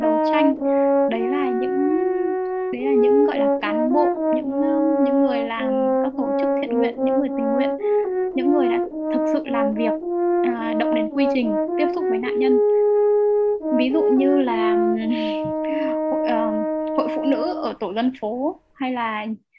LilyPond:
\new Staff \with { instrumentName = "horn" } { \time 4/4 \tempo 4 = 108 dis'4 cis'4 fis'2~ | fis'4 gis'4 cis'8 dis'8 f'8 dis'8 | cis'2 c'4 cis'4 | ais8 c'8 cis'4 gis'8 fis'8 f'4 |
dis'4 cis'8 dis'8 f'4 dis'4 | cis'8 dis'8 f'8 fis'8 gis'2~ | gis'8 dis'8 gis'8 fis'8 f'4 dis'4~ | dis'1 | }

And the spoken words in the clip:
đấu tranh. Đấy là những đấy là những gọi là cán bộ những những người làm các tổ chức thiện nguyện những người tình nguyện những người đã thực sự làm việc à, động đến quy trình tiếp xúc với nạn nhân. Ví dụ như là hội uh, hội phụ nữ ở tổ dân phố hay là